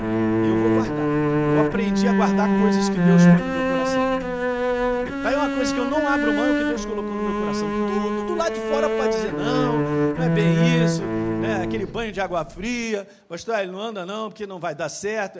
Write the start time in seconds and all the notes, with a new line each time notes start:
0.00 A2
0.86 D3
1.72 G3
2.96 F3
3.38 C4
4.21 B3
5.08 C#4
5.93 D4
6.75 G#3
8.43 A3
9.30 D3
10.16 E3
10.99 A2